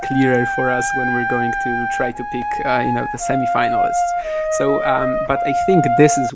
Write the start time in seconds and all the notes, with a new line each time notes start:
0.00 G5
2.12 G#5
3.18 F5
4.22 D#5
5.29 F5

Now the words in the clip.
clearer for us when we're going to try to pick, uh, you know, the semi-finalists. So, um, but I think this is